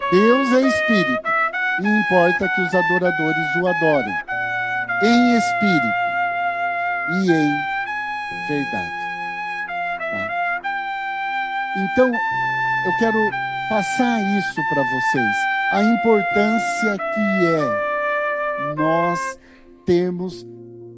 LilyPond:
\new Staff \with { instrumentName = "trumpet" } { \time 4/4 \tempo 4 = 99 cis''4 dis''4 e''8 fis''8 gis''4 | fis''8 a''8 fis''4 gis''8 fis''16 gis''16 fis''4 | f''1 | g''4 gis''2. |
f''8 e''8 f''8 g''2~ g''8 | a''2 g''2 | a''4 g''4 f''2 | e''4 d''2 c''4 | }